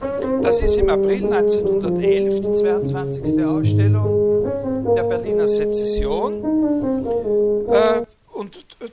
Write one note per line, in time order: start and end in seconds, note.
0.01 0.21 C#4
0.22 0.42 C4
0.42 0.61 A#3
0.61 0.79 G#3
0.79 1.19 G3
1.22 1.62 G#3
1.63 1.83 G3
1.83 2.02 F3
2.02 2.42 G3
2.42 2.81 G#3
2.81 3.21 C#3
3.23 3.62 D#3
3.62 4.02 G#2
4.03 4.43 G#3
4.44 4.63 C#4
4.63 4.83 C4
4.85 5.24 A#3
5.24 6.43 G#3
6.43 6.62 D#4
6.62 6.82 D4
6.82 7.02 C4
7.05 7.23 A#3
7.23 7.63 G#3
7.67 8.04 A#3